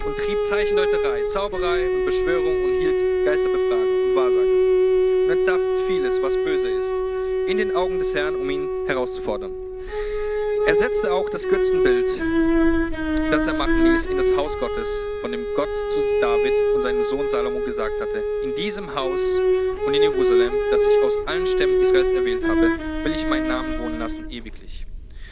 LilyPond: \new Staff \with { instrumentName = "viola" } { \time 4/4 \tempo 4 = 79 gis'2 fis'2~ | fis'1~ | fis'1~ | fis'4 gis'2 fis'4 |
e'4 dis'4 e'8 fis'8 gis'4~ | gis'1~ | gis'4 fis'4 gis'8 fis'8 gis'4 | fis'4. e'8 dis'2 | }